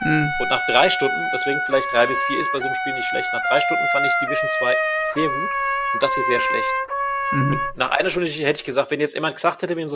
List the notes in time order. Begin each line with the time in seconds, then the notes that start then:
0.00 F#5
1.70 C#5
2.60 F#5
3.43 F5
4.27 D#5
5.15 C#5
6.01 C5
6.88 C#5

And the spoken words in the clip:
Mhm. Und nach drei Stunden, deswegen vielleicht drei bis vier ist bei so einem Spiel nicht schlecht, nach drei Stunden fand ich Division 2 sehr gut und das hier sehr schlecht. Mhm. Und nach einer Stunde hätte ich gesagt, wenn jetzt jemand gesagt hätte, wir in so